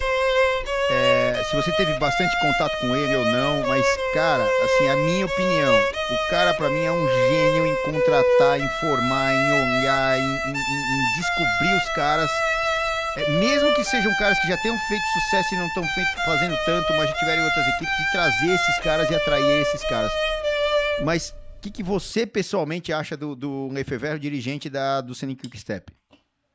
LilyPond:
\new Staff \with { instrumentName = "violin" } { \time 4/4 \tempo 4 = 91 c''4 cis''4 dis''4 f''4 | dis''4. cis''8 c''2 | cis''4 dis''4 c''2 | b'4 e''2. |
a''4 f''4 e''2 | d''4 g''4 a''2 | g''8 f''8 dis''4 f''4 g''4 | f''8 dis''8 d''4 dis''4 d''4 | }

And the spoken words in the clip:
É, se você teve bastante contato com ele ou não, mas, cara, assim, a minha opinião, o cara para mim é um gênio em contratar, em formar, em olhar, em, em, em descobrir os caras. É, mesmo que sejam caras que já tenham feito sucesso e não estão fazendo tanto, mas já tiverem outras equipes, de trazer esses caras e atrair esses caras. Mas que, que, você pessoalmente acha do, do Lefebvre, dirigente da, do Scenic Quick Step?